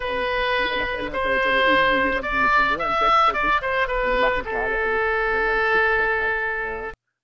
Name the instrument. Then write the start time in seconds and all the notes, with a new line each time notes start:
oboe
0.00 B4
1.12 C5
2.22 D5
2.78 E5
3.33 D5
3.61 C5
3.87 B4
4.44 A4